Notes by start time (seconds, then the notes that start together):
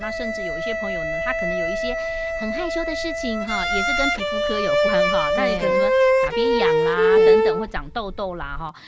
0.00 E5
3.47 F5
4.19 D5
5.60 C5
6.30 A#4
6.95 A4